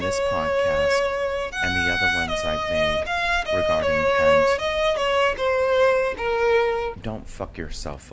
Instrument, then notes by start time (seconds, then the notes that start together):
violin
0.00 C#5
1.51 F#5
2.28 D#5
3.06 F5
3.45 D#5
3.81 C#5
4.58 D#5
4.96 C#5
5.37 C5
6.17 A#4